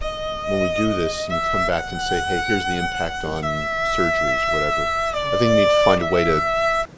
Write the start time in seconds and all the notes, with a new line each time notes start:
0.01 D#5
1.29 E5
1.72 F#5
3.42 E5
5.14 D5
6.00 E5